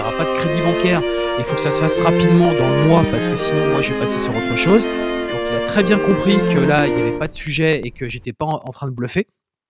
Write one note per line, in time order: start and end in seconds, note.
0.00 0.48 C4
0.00 0.46 G4
0.00 0.98 C5
0.00 0.99 D#5
0.46 0.96 A3
0.46 1.42 F4
0.98 1.46 A#3
0.98 1.94 A#4
0.98 1.45 D5
1.45 1.96 D#3
1.45 1.94 G4
1.45 2.41 C5
1.94 2.42 F3
1.94 2.88 F4
1.94 2.40 A4
2.40 2.65 A#3
2.40 3.12 A#4
2.40 2.89 D5
2.65 2.89 G#3
2.88 3.13 G3
2.88 3.35 D#4
2.88 4.33 D#5
3.15 3.37 F3
3.15 3.38 G#4
3.36 3.84 D#3
3.36 3.84 A#3
3.36 3.86 G4
3.84 4.32 G#3
3.84 5.29 C4
3.84 4.10 G#4
4.10 4.33 F#4
4.33 5.29 A3
4.33 5.77 F4
4.33 4.80 F5
4.82 5.27 D#5
5.27 5.79 A#3
5.27 6.26 A#3
5.27 5.75 D5
5.78 6.27 D#3
5.78 6.22 G4
5.78 6.74 C5
6.22 6.74 F3
6.22 6.74 A3
6.22 6.46 F4
6.50 6.74 D#4
6.74 7.22 A#2
6.74 7.25 F3
6.74 7.22 D4
6.74 7.25 A#4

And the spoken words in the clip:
aura pas de crédit bancaire, il faut que ça se fasse rapidement dans le mois parce que sinon, moi, je vais passer sur autre chose. Donc, il a très bien compris que là, il n'y avait pas de sujet et que j'étais pas en train de bluffer.